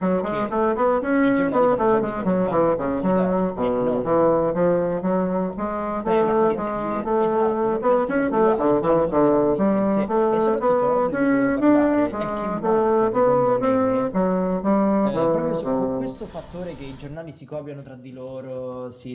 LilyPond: \new Staff \with { instrumentName = "bassoon" } { \time 4/4 \tempo 4 = 119 fis8 gis8 a8 b8 cis'4 b8 a8 | gis8 fis8 e8 cis8 fis4 b,4 | e4 f4 fis4 gis4 | a4 gis4 a4. b8 |
cis'8 a8 d8 e8 d4 g4 | a4 b4 cis'4 d'4 | gis4 a4 b4 c'4 | fis4 g4 e4 c4 | }